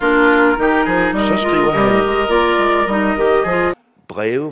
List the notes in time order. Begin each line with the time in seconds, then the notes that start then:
0.00 A#3 D4 F4 A#4
0.56 D#3 D#4 G4
0.84 F3 G#4
1.12 G3 A#4 D#5
1.40 G#3 F4
1.72 G3 G4
2.05 G#3
2.28 A#3 F4 D5
2.58 G#3
2.86 G3 D#4 D#5
3.17 D#3 G4
3.42 F3 F4 G#4